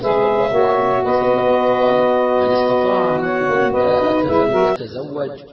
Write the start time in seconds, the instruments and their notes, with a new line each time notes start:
0.00 tuba G#3, saxophone G#4 B4, clarinet E5
0.50 tuba A#3, saxophone F#4 C#5
1.02 tuba B3, saxophone B4, clarinet D#5
3.20 saxophone C#5, clarinet F#5
3.48 tuba A#3
3.70 tuba B3, saxophone B4, clarinet D#5
4.00 tuba D#4
4.24 tuba G#3, saxophone E4, clarinet E5
4.50 tuba F#3, saxophone F#4 A#4